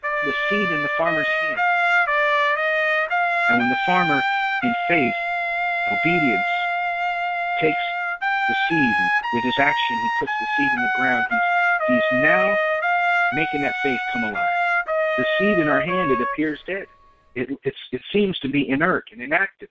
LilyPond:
\new Staff \with { instrumentName = "trumpet" } { \time 4/4 \tempo 4 = 117 d''2 dis''4 f''4 | d''4 dis''4 f''4 g''4~ | g''4 f''2.~ | f''1 |
g''4 gis''4 ais''2 | gis''4 fis''4 f''4 dis''4~ | dis''4 f''4 fis''2 | f''4 dis''2 cis''4 | }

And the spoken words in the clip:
the seed in the farmer's hand. And when the farmer in faith, obedience, takes the seed and with his action he puts the seed in the ground, he's he's now making that faith come alive. The seed in our hand it appears dead. It it seems to be inert and inactive.